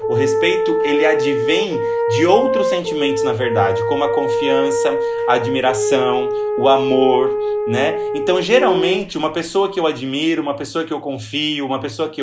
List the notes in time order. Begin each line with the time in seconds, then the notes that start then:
0.00 A4
1.70 A#4
2.25 C5
2.84 A4
3.39 A#4
5.64 G#4
8.48 F#4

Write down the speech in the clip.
O respeito ele advém de outros sentimentos na verdade, como a confiança, a admiração, o amor, né? Então, geralmente, uma pessoa que eu admiro, uma pessoa que eu confio, uma pessoa que